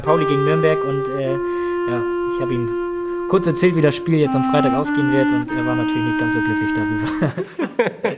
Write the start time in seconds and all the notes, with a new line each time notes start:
0.04 G4
1.23 F4
4.23 C4
4.83 D4
5.45 D#4